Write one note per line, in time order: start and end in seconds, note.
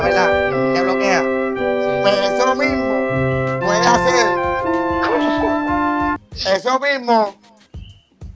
0.00 0.53 B3
0.00 3.60 G4
0.00 0.50 D5
0.00 0.51 G5
0.50 1.56 C4
0.50 1.52 C5
0.50 1.54 E5
1.55 2.57 B3
1.55 2.57 D5
1.55 2.57 G5
2.57 3.08 C4
2.57 5.13 C5
2.57 3.61 E5
3.09 3.60 C3
3.60 4.08 F3
3.60 5.14 F4
3.60 4.36 A5
4.08 4.59 F4
4.36 4.62 G5
4.64 5.12 E4
4.64 6.16 A5
5.12 6.15 D4
5.12 5.65 E4
5.12 5.64 E5
5.64 6.16 F4
5.64 6.15 F5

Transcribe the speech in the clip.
¿verdad? Ajá. Te bloquea. Sí, sí. Pues eso mismo puede hacer. Eso mismo.